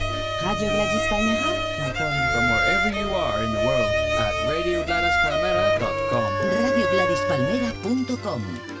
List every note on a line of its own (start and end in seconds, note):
0.00 1.94 D#5
1.94 2.91 F5
2.93 4.86 D#5
4.87 5.30 F5
5.30 5.78 D#5
5.80 7.73 C#5